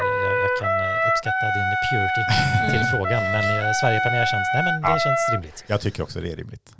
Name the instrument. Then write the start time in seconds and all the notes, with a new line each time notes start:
trumpet
0.00 B4
0.62 E5
1.24 F#5
3.04 E5
3.61 F#5
4.82 E5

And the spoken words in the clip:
jag, jag kan eh, uppskatta din purity till Mm. frågan. Men eh, Sverigepremiär känns, nej men det Ja. känns rimligt. Jag tycker också det är rimligt.